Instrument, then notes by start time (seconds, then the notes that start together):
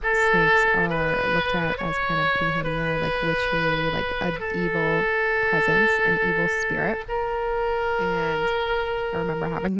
oboe
0.02 A4
0.89 B4
1.77 C#5
2.64 B4
4.39 A4
7.08 A#4